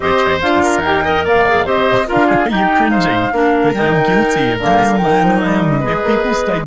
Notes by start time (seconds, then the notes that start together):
0.00 C4 G4 C5 D#5
0.41 D4 F4 F5
0.62 A#4
0.82 D#4 G4 G5
1.04 A#4 D#5
1.24 A#3 D5 F5
1.47 G#4
1.64 C4 G4 C5 D#5
2.06 D4 F4 A#4 F5
2.26 G#4
2.49 D#4 G4 G5
2.89 G#3 C5 F5
3.32 A#3 D4 A#4
3.73 D#3 D#4 G5
4.57 D3 A#3 F5
4.97 D#4 G5
5.03 D#3
5.21 F3
5.39 G3 D#5
5.80 G#3 G#4 B4
6.03 A#3
6.27 B3
6.46 G#3